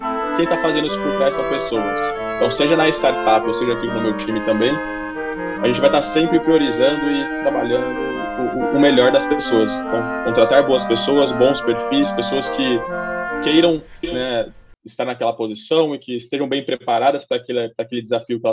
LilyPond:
<<
  \new Staff \with { instrumentName = "flute" } { \time 4/4 \tempo 4 = 140 a'4 e''4 d''4 e''4 | f''4 e''4 d''4 f''4 | cis''4 dis''8 cis''8 c''2 | ais'4 dis''4 f''4 g''4~ |
g''2. f''4~ | f''4 g''4 dis''2 | d''4 dis''2 d''4~ | d''4 c''2 ais'4 | }
  \new Staff \with { instrumentName = "oboe" } { \time 4/4 e'4 a'4 b'4 cis''4 | d''4 cis''4 a'4 c''4 | ais'2 gis'2 | g'8 gis'8 ais'4 c''8 ais'4.~ |
ais'2 c''2 | ais'8 gis'8 g'2 f'4~ | f'4 g'4 f'2 | g'2 f'2 | }
  \new Staff \with { instrumentName = "clarinet" } { \time 4/4 c'8 d'8 e'8 f'8 g'2 | a'4. g'8 f'2~ | f'4 dis'2.~ | dis'2~ dis'8 d'8 dis'4~ |
dis'1 | d'2 c'2 | ais2 c'4 ais4~ | ais2 a4 d'4 | }
  \new Staff \with { instrumentName = "bassoon" } { \time 4/4 a8 b8 c'4 g4 e4 | d4 a,4 d4 a4 | ais8 gis8 g4 gis4 gis,4 | dis8 f8 g4 gis8 ais8 dis4~ |
dis4 dis'8 d'8 c'8 ais8 gis4 | ais4 b4 c'4 a4 | ais4 g4 a4 ais4 | g4 dis4 f4 ais,4 | }
>>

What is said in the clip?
quem está fazendo isso por trás são pessoas. Então, seja na startup, ou seja aqui no meu time também, a gente vai estar sempre priorizando e trabalhando o, o melhor das pessoas. Então, contratar boas pessoas, bons perfis, pessoas que queiram né, estar naquela posição e que estejam bem preparadas para aquele, para aquele desafio que ela